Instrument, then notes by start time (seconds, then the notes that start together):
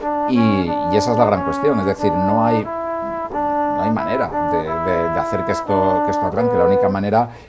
trombone
0.00 D4
0.33 C#4
0.65 D4
1.33 C#4
1.98 D4
2.64 E4
3.32 D4
3.95 E4
4.31 D4
4.66 E4
5.66 D4
6.33 B3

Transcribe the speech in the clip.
y, y esa es la gran cuestión, es decir, no hay no hay manera de, hacer que esto, que esto arranque. La única manera